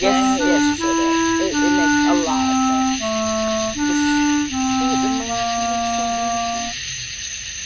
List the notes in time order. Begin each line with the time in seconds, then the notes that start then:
0.02 C4
0.38 D4
0.77 E4
1.50 D4
2.25 C4
2.98 A3
3.75 D4
4.49 C4
5.26 A#3